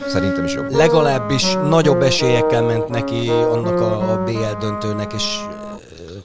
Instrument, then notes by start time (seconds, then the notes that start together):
bassoon
0.00 C#4
0.73 A#3
1.09 G#3
1.41 F#3
1.82 F3
2.17 D#3
2.88 C#3
3.25 D#3
3.61 F3
3.98 F#3
4.33 G#3